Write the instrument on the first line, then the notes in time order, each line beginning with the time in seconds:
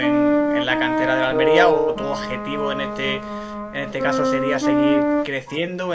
bassoon
0.00 D4
0.68 D#4
1.30 D#3
1.95 G#3
3.98 C4
4.60 D4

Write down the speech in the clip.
en, en la cantera de la Almería o tu objetivo en este en este caso sería seguir creciendo,